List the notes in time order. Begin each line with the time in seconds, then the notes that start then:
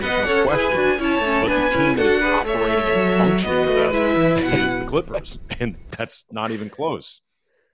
0.00 B3 B4 D#5 F#5
0.24 C#4 A4 C#5
0.46 E4 G#4 B4
0.53 G#5
0.73 D4 F#4
0.98 C#4 E4 C#5 A5
1.19 A3 C#4
1.46 B3 D4 B4 G#5
1.71 C#4 E4
1.96 D4 F#4 A4 F#5
2.19 G#4 B4
2.43 A3 A4 C#5 E5
2.95 F#3
3.41 B3 F#4 B4 D#5
3.67 A3
3.90 G#3 E4 E5
4.16 E3
4.39 B2 F#5